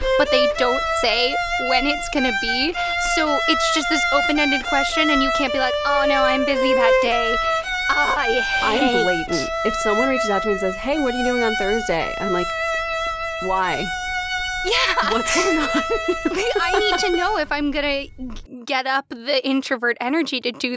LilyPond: \new Staff \with { instrumentName = "violin" } { \time 4/4 \tempo 4 = 110 c''8 d''8 e''4 f''2 | g''4 f''4 e''4 f''4 | g''8 f''8 e''4 d''2 | c''4 e''4 fis''4 g''4 |
fis''4 e''2. | fis''2 e''2~ | e''4 fis''2 e''4~ | e''2 fis''2 | }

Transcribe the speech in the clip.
but they don't say when it's gonna be, so it's just this open-ended question, and you can't be like, "Oh no, I'm busy that day." I hate. I'm blatant. If someone reaches out to me and says, "Hey, what are you doing on Thursday?" I'm like, "Why?" Yeah. What's going on? I need to know if I'm going to get up the introvert energy to do